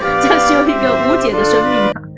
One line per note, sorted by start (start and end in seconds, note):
0.00 0.66 B3
0.00 1.30 G4
0.00 0.65 D5
0.00 0.65 F5
0.65 1.29 C4
0.65 1.32 C5
0.65 1.30 E5
1.29 1.92 D4
1.29 1.92 F4
1.29 1.64 A4
1.29 1.92 D5
1.64 1.92 B4